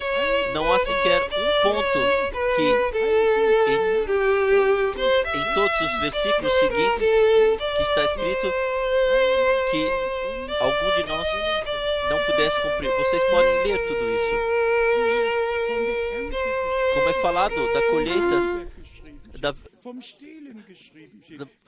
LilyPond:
\new Staff \with { instrumentName = "violin" } { \time 4/4 \tempo 4 = 103 cis''4 b'8 cis''8. d''8. cis''4 | b'4 a'2 g'4~ | g'8 c''8 e''4. d''8 c''8 ais'8 | a'4 d''4 c''2~ |
c''2 d''4 dis''4 | d''2 c''4. ais'8~ | ais'1 | c''2 ais'4 f'4 | }